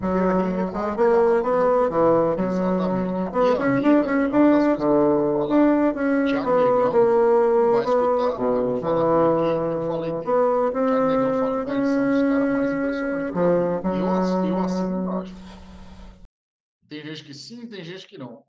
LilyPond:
\new Staff \with { instrumentName = "bassoon" } { \time 4/4 \tempo 4 = 126 fis4. gis8 ais4 b4 | e4 fis2 b8 cis'8 | d'8 cis'8 d'4 d4. d'8~ | d'8 cis'4 b4 ais4.~ |
ais8 b4 b,4 e4.~ | e4. b4 c'4.~ | c'8 cis'2.~ cis'8 | f4 fis2. | }